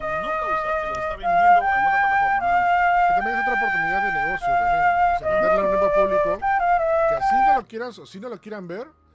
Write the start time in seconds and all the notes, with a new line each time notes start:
0.00 D#5
1.22 F5
1.60 G5
2.40 F5
3.20 G5
4.40 F5
5.21 D#5
5.56 D5
6.41 G5
6.59 F5
6.78 E5
7.19 G5